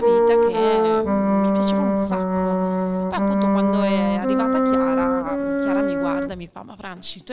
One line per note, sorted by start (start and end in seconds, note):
0.00 0.51 A#3
0.51 1.03 A3
1.04 2.08 G3
2.08 3.13 F#3
3.16 4.21 G3
4.21 5.23 C4
5.23 6.29 C#4